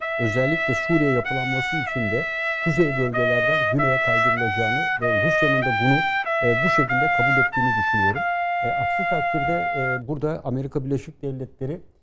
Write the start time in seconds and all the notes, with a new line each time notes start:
0.00 E5
1.24 F#5
1.86 E5
3.12 D#5
3.78 E5
4.36 F#5
5.01 D#5
5.62 G5
6.25 E5
6.88 F5
7.52 A5
8.14 F5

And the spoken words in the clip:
özellikle Suriye yapılanması için de kuzey bölgelerden güneye kaydırılacağını ve Rusya'nın da bunu e, bu şekilde kabul ettiğini düşünüyorum. Aksi takdirde burada Amerika Birleşik Devletleri